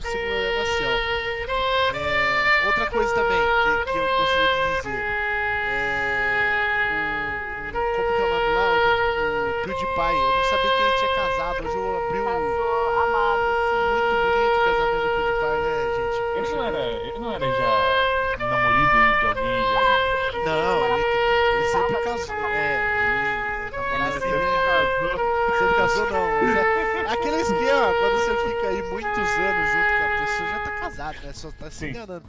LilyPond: \new Staff \with { instrumentName = "oboe" } { \time 4/4 \tempo 4 = 62 ais'4. c''8 d''4 ais'4 | c''4 gis'2. | ais'2 c''2 | ais'1~ |
ais'2 c''4 d''4 | c''4 ais'2 gis'4~ | gis'8 cis''8 c''4 ais'4 a'4 | ais'2 gis'2 | }